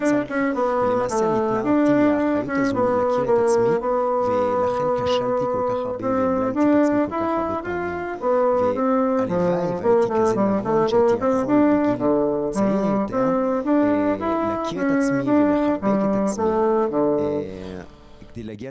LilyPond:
\new Staff \with { instrumentName = "bassoon" } { \time 4/4 \tempo 4 = 110 d'8 cis'8 b4 a4 d'4~ | d'8 cis'8 b4 ais4 b4~ | b2. c'4 | d'4 e'4 f'4 b4 |
c'4 f4 ais8 a8 g8 a8 | ais8 c'8 d'4 d4 g4 | c'4 d'4 e'4 cis'4 | d'4 g4 a4 d4 | }